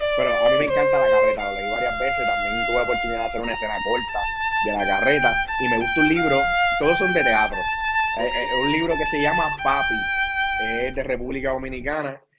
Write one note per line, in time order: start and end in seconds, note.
0.00 0.68 D5
0.68 1.36 C5
1.39 3.42 F5
3.42 4.08 A#5
4.08 4.77 A5
4.78 5.46 G5
5.47 5.80 A5
5.80 6.15 G5
6.15 6.82 F5
6.82 7.50 G5
7.52 8.18 A5
8.18 8.87 A#5
8.89 9.57 A5
9.58 10.94 G5